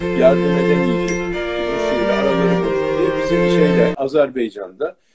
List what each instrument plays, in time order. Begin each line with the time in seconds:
0.00 cello F3, viola F4, violin A4 C5
1.32 cello A#3, violin A#4 D5
1.65 cello A3
1.98 cello G3, viola G4
2.30 cello F3
2.62 cello D#3, violin C5
3.28 cello F3, viola F4, violin A4
3.64 viola D#4